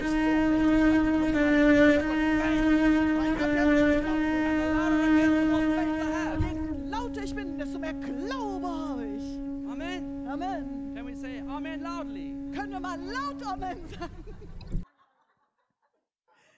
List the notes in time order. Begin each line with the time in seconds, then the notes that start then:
0.00 D#4
1.33 D4
2.00 D#4
3.37 D4
4.02 D#4
6.71 C#4